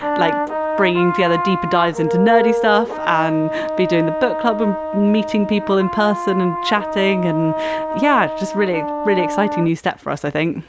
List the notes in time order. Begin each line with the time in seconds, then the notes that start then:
0.00 D4
0.49 D#4
0.95 F4
1.92 A#3
2.90 D#4
5.79 F4
6.78 D#4
8.71 D4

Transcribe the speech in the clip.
like bringing together deeper dives into nerdy stuff and be doing the book club and meeting people in person and chatting and yeah, just really, really exciting new step for us, I think.